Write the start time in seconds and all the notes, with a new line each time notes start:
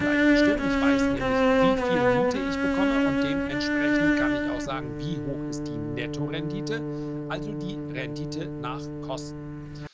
0.00 D4
0.58 C#4
1.19 C4
1.77 B3
2.34 C#4
3.50 D4
4.65 D3